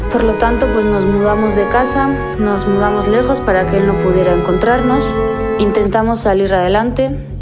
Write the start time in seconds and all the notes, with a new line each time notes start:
0.00 G#3 D#4 G#4 B4
1.19 A#3 C#4 C#5
1.78 F#4
2.34 B3 D#5
3.52 E3 G#4 E5
4.72 A3 C4 A4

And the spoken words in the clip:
Por lo tanto pues nos mudamos de casa, nos mudamos lejos para que él no pudiera encontrarnos. Intentamos salir adelante,